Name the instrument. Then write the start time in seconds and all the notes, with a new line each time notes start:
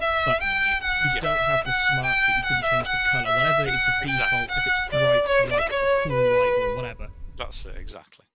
violin
0.00 E5
0.40 G5
0.80 F#5
1.23 E5
1.65 F#5
2.02 G5
2.43 F#5
2.62 E5
2.85 F#5
3.25 E5
3.65 F#5
4.07 G5
4.48 F#5
4.91 D5
5.26 C#5
5.50 D5
5.58 E5
5.71 C#5
6.09 B4